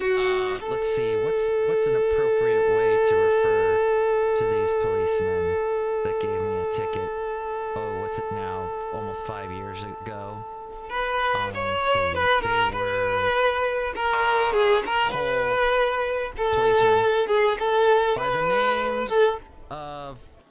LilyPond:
\new Staff \with { instrumentName = "violin" } { \time 4/4 \tempo 4 = 99 fis'4 a'2.~ | a'1~ | a'1~ | a'1~ |
a'2 b'4 cis''4 | b'8 ais'8 b'2 ais'4 | gis'8 ais'8 b'2 a'4~ | a'8 gis'8 a'4 b'4. a'8 | }